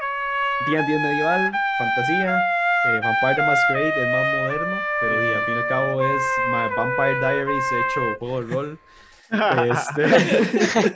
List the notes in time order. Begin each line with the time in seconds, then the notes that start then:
0.00 C#5
0.76 G#5
1.52 G5
2.26 F5
3.01 G5
3.37 F5
3.74 D#5
4.49 D5
5.99 C5
6.69 B4
7.45 C5